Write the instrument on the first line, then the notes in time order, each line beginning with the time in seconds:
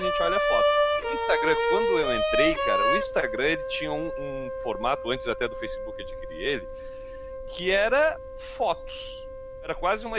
violin
0.00 D5
1.02 A#4
2.03 D#5
2.55 C#5
3.03 C5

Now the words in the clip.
gente olha a foto. O Instagram, quando eu entrei, cara, o Instagram ele tinha um, um formato, antes até do Facebook adquirir ele, que era fotos. Era quase uma